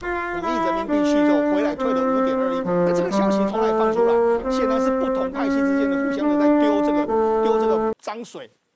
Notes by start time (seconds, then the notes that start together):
0.01 F4
0.42 E4
0.87 D4
1.77 C4
2.64 F3
3.10 G3
3.52 A3
3.94 A#3
4.43 C4
5.31 C#4
6.19 D4
7.07 A3